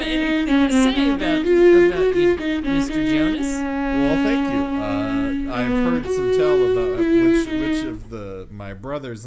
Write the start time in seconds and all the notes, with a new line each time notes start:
0.00 D#4
0.47 C#4
0.69 C4
0.93 C#4
1.20 D#4
1.44 F4
1.93 F#4
2.13 F4
2.38 D#4
2.63 C#4
2.89 D#4
3.37 C#4
5.53 B3
6.04 F#4
6.97 E4
7.45 D#4